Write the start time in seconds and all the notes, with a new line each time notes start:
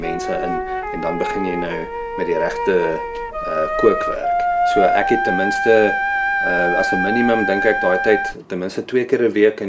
0.01 F#4
0.82 G#4
1.69 A#4
3.31 D#5
4.21 F5
4.98 G5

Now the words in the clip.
mense in en dan begin jy nou met die regte uh kookwerk. So ek het ten minste uh as 'n minimum dink ek daai tyd ten minste twee keer 'n week in